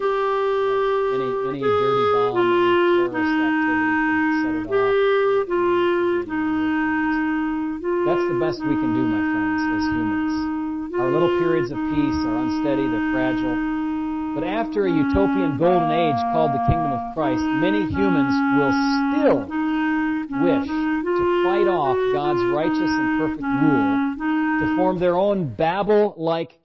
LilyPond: \new Staff \with { instrumentName = "clarinet" } { \time 4/4 \tempo 4 = 77 g'2 gis'4 f'4 | dis'2 g'4 f'4 | dis'2 f'4 dis'4~ | dis'2 f'4 dis'4~ |
dis'2. cis'4 | ais2 dis'4 cis'4~ | cis'4 dis'4 cis'8 dis'8 f'4 | fis'8 f'8 dis'4 cis'4 dis'4 | }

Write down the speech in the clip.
button back. Right. Any any dirty bomb, any terrorist activity could set it off. Eh, I mean, it could be any number of things. That's the best we can do, my friends, as humans. Our little periods of peace are unsteady, they're fragile. But after a utopian golden age called the kingdom of Christ, many humans will still wish to fight off God's righteous and perfect rule to form their own Babel-like